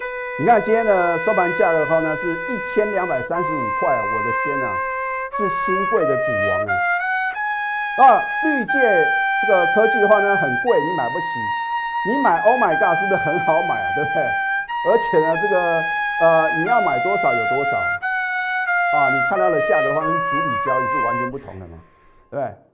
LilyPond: \new Staff \with { instrumentName = "trumpet" } { \time 4/4 \tempo 4 = 90 b'1~ | b'4 c''2. | cis''4 dis''4 f''8 fis''8 gis''4~ | gis''4 g''2. |
ais''2~ ais''8 gis''8 g''4~ | g''2 ais''4 gis''4~ | gis''4 f''2 fis''4 | f''4 dis''4 cis''4 c''4 | }